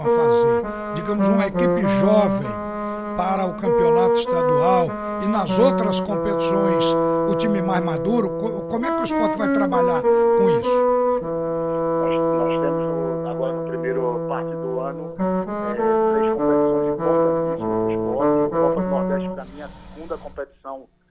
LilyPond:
\new Staff \with { instrumentName = "bassoon" } { \time 4/4 \tempo 4 = 99 ais4 gis4 g8 f8 g4 | gis2 ais4 b4 | gis4 fis4 e2~ | e2~ e8 e'8 dis'8 cis'8 |
b8 ais4 b4 e4.~ | e1~ | e4 fis8 gis8 a4 d4 | e4 a,4 d8 e8 fis4 | }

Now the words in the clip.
a fazer, digamos, uma equipe jovem para o campeonato estadual e nas outras competições o time mais maduro. Como é que o esporte vai trabalhar com isso? Nós, nós temos no, agora no primeiro parte do ano é, três competições importantíssimas para o esporte. Copa do Nordeste, para mim, é a segunda competição,